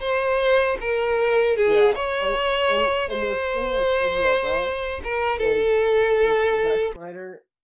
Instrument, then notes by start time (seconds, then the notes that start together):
violin
0.00 C5
0.80 A#4
1.56 G#4
1.95 C#5
3.08 C5
5.03 A#4
5.38 A4